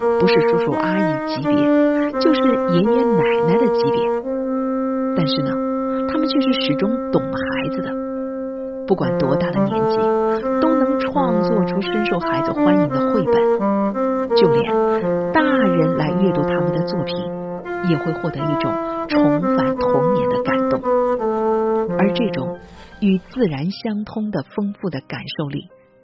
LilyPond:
\new Staff \with { instrumentName = "bassoon" } { \time 4/4 \tempo 4 = 85 ais4 dis'4 d'4 c'4 | ais2 c'2~ | c'1~ | c'8. f8. g16 a4 c'4 f16~ |
f8. f'8 e'8 d'8 c'8 ais8 g8 c'16~ | c'16 ais8 a8 f8 c'4 f4~ f16~ | f4 f'4 e'4 d'8 c'8 | b4 c'8 b8 a4 f4 | }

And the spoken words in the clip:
不是叔叔阿姨级别，就是爷爷奶奶的级别，但是呢，他们却是始终懂孩子的，不管多大的年纪，都能创作出深受孩子欢迎的绘本，就连大人来阅读他们的作品，也会获得一种重返童年的感动，而这种。与自然相通的丰富的感受力，